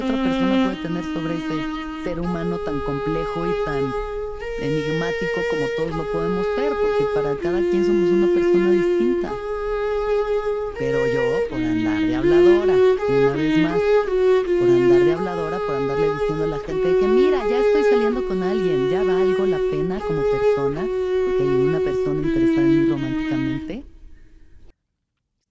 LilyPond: \new Staff \with { instrumentName = "viola" } { \time 4/4 \tempo 4 = 81 c'4 dis'2 gis'4~ | gis'2 ais'2 | gis'2 f'2~ | f'8 gis'2 ais'4 dis'8~ |
dis'8 f'8 fis'8 gis'8 dis'8 gis'8 fis'8 f'8~ | f'8 gis'2 fis'4 gis'8~ | gis'8 fis'2~ fis'8 gis'4 | fis'2 e'4 dis'4 | }